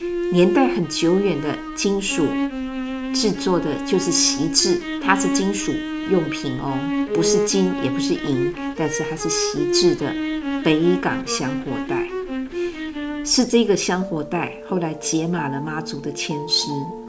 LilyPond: \new Staff \with { instrumentName = "viola" } { \time 4/4 \tempo 4 = 144 f'2 dis'2~ | dis'4 cis'4 c'2 | cis'2. f'8 dis'8 | cis'4 dis'2. |
cis'4 gis4 cis'4. dis'8 | f'8 cis'8 ais'4 gis'4 f'4 | dis'4 cis'8 dis'8 cis'8 c'8 ais8 c'8 | cis'8 f'8 fis'8 c'8 f'8 dis'8 d'4 | }